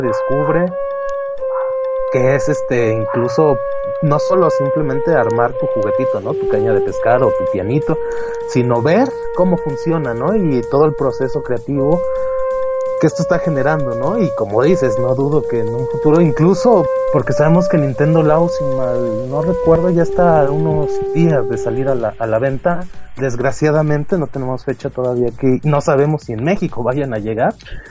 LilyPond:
\new Staff \with { instrumentName = "horn" } { \time 4/4 \tempo 4 = 87 c''4 cis''4 c''2 | cis''2 c''4 ais'4 | c''4 g'4 c''4 ais'4~ | ais'1~ |
ais'4 c''2 cis''4~ | cis''4 c''4 ais'2 | c''4 d''4 c''2 | b'4 g'2. | }